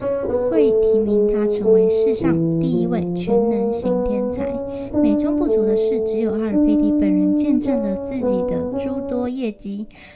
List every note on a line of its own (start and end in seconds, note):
0.00 0.28 C#4
0.28 0.53 B3
0.53 1.05 A3
1.05 1.60 G#3
1.63 2.18 A3
2.20 2.71 E3
2.71 3.26 F3
3.27 3.82 A#3
3.83 4.36 B3
4.36 4.91 C#4
4.93 5.46 D4
5.46 6.51 A3
6.51 7.60 D4
7.64 8.19 C#4
8.21 8.71 B3
8.71 9.26 C#4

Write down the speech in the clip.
会提名他成为世上第一位全能型天才。美中不足的是，只有阿尔贝蒂本人见证了自己的诸多业绩，